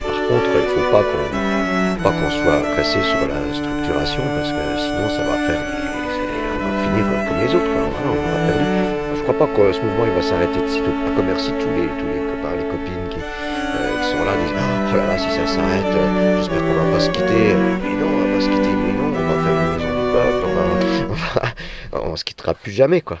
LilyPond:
<<
  \new Staff \with { instrumentName = "violin" } { \time 4/4 \tempo 4 = 91 d''2 e''4 fis''4 | e''4 fis''2.~ | fis''2 e''2 | fis''2 e''2~ |
e''1 | fis''2 e''2 | d''4 cis''2 b'4~ | b'4 e''4 d''4 cis''4 | }
  \new Staff \with { instrumentName = "violin" } { \time 4/4 a'4 b'4. a'4.~ | a'1~ | a'4 b'2 a'4~ | a'1~ |
a'1~ | a'4 b'2 a'4~ | a'4 g'4 fis'8 e'8 d'4~ | d'4 g'4 fis'4. e'8 | }
  \new Staff \with { instrumentName = "viola" } { \time 4/4 fis'2 cis'4 d'4~ | d'8 cis'8 d'2.~ | d'2. cis'4 | d'2 cis'2~ |
cis'1 | d'2. cis'4 | d'4 e'8 d'8 ais4 b4~ | b2. ais4 | }
  \new Staff \with { instrumentName = "cello" } { \time 4/4 d'8 cis'8 b8 a8 g8 fis8 e8 d8 | a4 d2. | d'8 cis'8 b8 a8 g4 a4 | d8 e8 fis8 d8 a2~ |
a1 | d'8 cis'8 b8 a8 g4 a8 g8 | fis4 e4 fis4 g4~ | g4 e4 b,4 fis4 | }
>>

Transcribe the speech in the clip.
Par contre, il ne faut pas qu'on pas qu'on soit pressé sur la structuration parce que sinon ça va faire des on va finir comme les autres quoi. Voilà on aura perdu. Je crois pas que ce mouvement il va s'arrêter de sitôt. À commercer tous les tous les copains les copines qui, euh, qui sont là disent oh là là si ça s'arrête euh, j'espère qu'on va pas se quitter mais non on va pas se quitter. Mais non on va faire une maison du peuple on va on, va, on se quittera plus jamais quoi.